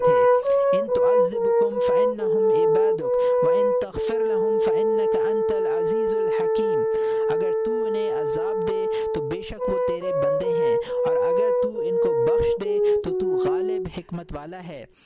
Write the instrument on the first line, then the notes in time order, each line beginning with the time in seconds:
horn
0.00 B4
0.42 C#5
0.88 B4
1.31 A#4
1.71 B4
2.18 A4
3.00 B4
3.93 A4
9.57 B4
10.00 C#5
10.42 A#4
10.86 B4
11.74 A#4
12.61 G#4
13.03 F#4